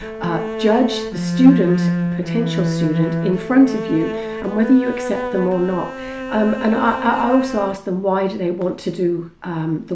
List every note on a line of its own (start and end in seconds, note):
0.01 1.11 A3
1.11 2.22 F3
2.23 3.33 E3
3.33 4.44 A3
4.44 5.52 B3
5.52 7.74 C4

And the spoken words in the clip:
uh, judge the student, potential student, in front of you and whether you accept them or not. Um, and I, I, also ask them why do they want to do um, the